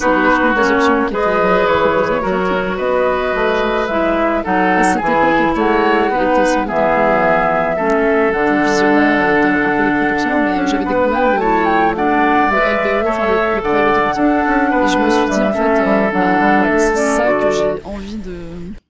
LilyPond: <<
  \new Staff \with { instrumentName = "flute" } { \time 4/4 \tempo 4 = 108 b'4 cis''4 dis''4 cis''4~ | cis''4 dis''2 e''4 | fis''4 gis''4 fis''2 | e''2. fis''4~ |
fis''1 | g''8 a''8 g''8 fis''4 e''4.~ | e''8 fis''2. e''8~ | e''4 fis''4 e''8 d''4. | }
  \new Staff \with { instrumentName = "oboe" } { \time 4/4 fis'2 b'2 | ais'4 b'2. | a'4 gis'4 cis''4 b'4 | gis'2 a'2~ |
a'2.~ a'8 b'8~ | b'8 cis''4 d''2 cis''8~ | cis''8 d''4 a'4 b'4. | a'1 | }
  \new Staff \with { instrumentName = "clarinet" } { \time 4/4 dis'4 cis'4 gis'2 | fis'2. e'4 | dis'4 e'2 dis'4 | b2 cis'4 d'4~ |
d'1~ | d'8 e'4 d'4 b'4 a'8~ | a'4. d'2~ d'8 | cis'4 d'4. cis'8 fis'4 | }
  \new Staff \with { instrumentName = "bassoon" } { \time 4/4 b4 ais4 gis8 fis8 e4 | fis4 b4 a4 gis4 | fis4 e4 a4 b4 | e2 a4 d4~ |
d2~ d8 d'8 cis'8 b8~ | b8 a2 gis4 a8~ | a8 d4 d'8 cis'8 b8 a8 g8 | a8 g8 fis8 g8 a4 d4 | }
>>